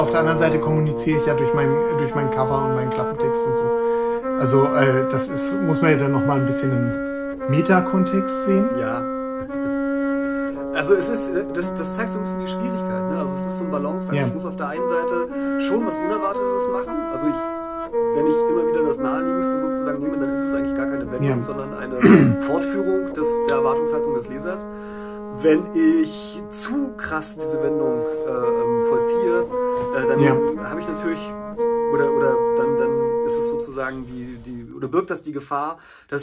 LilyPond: \new Staff \with { instrumentName = "bassoon" } { \time 4/4 \tempo 4 = 57 ais,4 ais4 a4 ais4 | c'4 cis'2 c'4~ | c'4 cis'4 cis4 fis4~ | fis2 b8 cis'8 dis'8 b8 |
e'4 ais4 c'4 cis'4 | gis4 cis'4 ais4 gis4~ | gis2 dis4 ais4 | b8 ais8 gis4 ais2 | }